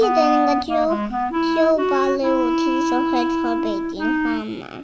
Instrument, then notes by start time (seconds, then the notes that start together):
clarinet
0.00 B3
0.67 A#3
0.87 G#3
1.09 B3
1.30 E4
1.74 F#4
2.20 E4
3.96 D#4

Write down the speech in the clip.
得那个旧旧芭蕾舞其实会说北京话吗？